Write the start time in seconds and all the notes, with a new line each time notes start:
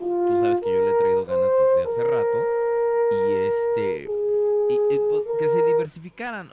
0.00 F4
0.62 A#4
1.27 C5
1.85 A#4
4.05 G#4
5.25 A#4